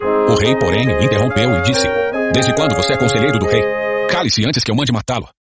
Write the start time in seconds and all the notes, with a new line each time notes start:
0.00 G#3 C4 D#4 G#4
0.41 C4 D#4 G#4 D#5
0.84 G#3 G#4 C5
1.26 C#4 C#5 F5
1.70 C4 A#4 G5
1.95 A#3
2.11 C4 G#4 D#5 G#5
2.36 G5
2.57 C#4 F5
2.74 C#5
2.88 C5
2.97 C#3 C#5
3.39 G#3 C5 D#5